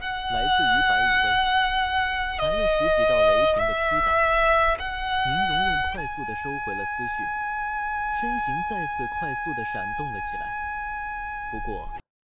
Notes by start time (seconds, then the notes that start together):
0.00 F#5
2.38 D#5
3.57 E5
4.78 F#5
5.97 G#5